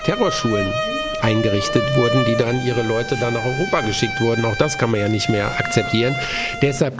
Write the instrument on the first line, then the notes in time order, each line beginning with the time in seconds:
violin
0.00 D#5
1.21 D5
2.46 G5
4.95 F5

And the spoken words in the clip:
Terrorschulen eingerichtet wurden, die dann ihre Leute dann nach Europa geschickt wurden. Auch das kann man ja nicht mehr akzeptieren. Deshalb